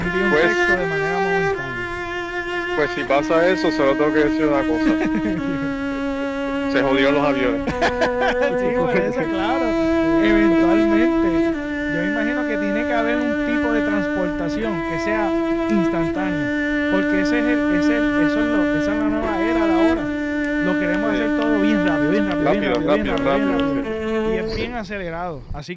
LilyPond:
\new Staff \with { instrumentName = "cello" } { \time 4/4 \tempo 4 = 78 f'4 g'4 f'2 | dis'2. cis'4~ | cis'2 b2 | e'2. d'4~ |
d'2. e'4~ | e'4 d'2.~ | d'4 e'4 d'2~ | d'2 cis'4 a4 | }